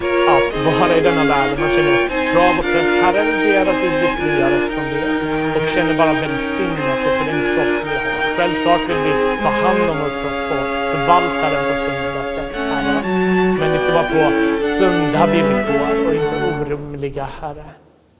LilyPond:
<<
  \new Staff \with { instrumentName = "violin" } { \time 4/4 \tempo 4 = 115 cis''4 dis''4 f''4 g''4 | gis''4 f''4 g''4 gis''4~ | gis''4 g''2.~ | g''4 gis''2 g''4 |
ais''4 gis''2 f''4~ | f''1 | fis''4 a''4 g''2 | fis''4 e''2 fis''4 | }
  \new Staff \with { instrumentName = "violin" } { \time 4/4 ais'4 gis'2 cis''4 | c''4 ais'2 c''4 | ais'1~ | ais'4 c''4 ais'2~ |
ais'4 gis'4 c''4 cis''4~ | cis''1~ | cis''2 d''4 a'4~ | a'4 b'4 a'2 | }
  \new Staff \with { instrumentName = "viola" } { \time 4/4 f'4 dis'4 cis'8 dis'8 f'4 | dis'4 f'4 dis'2 | f'4 dis'2.~ | dis'2 f'4 dis'4~ |
dis'2 gis'2~ | gis'1 | cis'4 fis'2 e'4 | d'4. cis'16 b16 cis'4 a4 | }
  \new Staff \with { instrumentName = "cello" } { \time 4/4 ais4 c'4 cis'4 ais4 | c'4 d'4 dis'4 c'4 | d'4 dis'4 dis4 dis'4 | cis'4 c'4 d'4 dis'4~ |
dis'4 c'4 gis4 cis'4~ | cis'1 | a8 gis8 fis4 b4 cis'4 | d'4 g4 a4 d4 | }
>>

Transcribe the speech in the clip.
att vara i denna världen. Man känner krav och press. Herre, vi ber att du befriar oss från det och känner bara välsignelse för den kropp vi har. Självklart vill vi ta hand om vår kropp och förvalta den på sunda sätt, Herre. Men det ska vara på sunda villkor och inte orimliga, Herre.